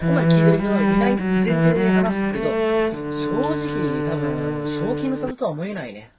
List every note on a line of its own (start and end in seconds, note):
0.01 0.59 E3
0.59 1.17 G3
1.19 1.48 F#3
1.48 1.76 E3
1.76 2.05 F#3
2.06 2.34 G3
2.34 2.92 A3
2.92 5.27 D3